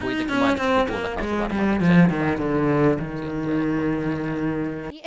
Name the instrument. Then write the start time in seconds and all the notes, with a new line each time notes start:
cello
0.00 D#4
0.28 C#4
0.57 C4
0.88 A#3
1.20 G#3
1.50 G3
1.80 F3
2.09 D#3
2.38 D3
2.98 D#3